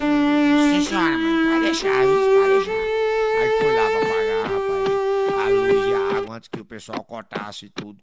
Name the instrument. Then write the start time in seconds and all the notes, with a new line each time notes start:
violin
0.00 D4
0.90 E4
1.82 G4
2.66 A4
4.47 G4